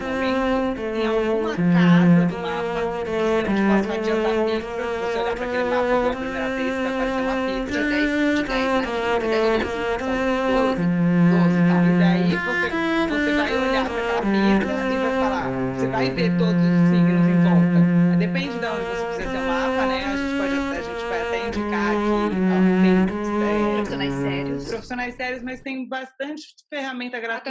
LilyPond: \new Staff \with { instrumentName = "cello" } { \time 4/4 \tempo 4 = 78 c'4 a4 f4 ais4 | a8 g8 a4 ais4 b4 | c'2 d'4 c'8 ais8 | a8 ais8 c'4 f2 |
f'8 e'8 d'8 c'8 ais8 g8 c'4 | c4 f2. | ais4 c'4 cis'4 ais4 | gis4 fis4 gis4 cis4 | }